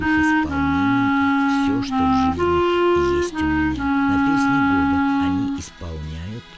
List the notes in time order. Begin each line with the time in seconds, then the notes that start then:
0.00 D#4
0.47 C#4
1.87 C4
2.36 F4
3.30 D#4
3.75 C#4